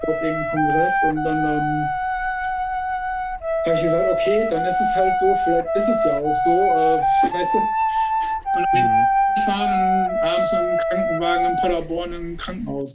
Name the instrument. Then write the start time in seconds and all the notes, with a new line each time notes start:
flute
0.00 E5
0.56 G5
1.14 F#5
3.40 E5
4.50 F#5
5.64 E5
6.21 F#5
7.00 G5
7.29 A5
8.44 G5
9.56 F#5
10.07 E5
11.19 F#5